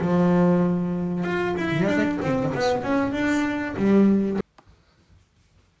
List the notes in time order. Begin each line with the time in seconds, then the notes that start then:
0.00 F3
1.23 F4
1.57 E4
1.86 D4
2.21 C4
2.54 B3
2.82 C#4
3.12 D4
3.76 G3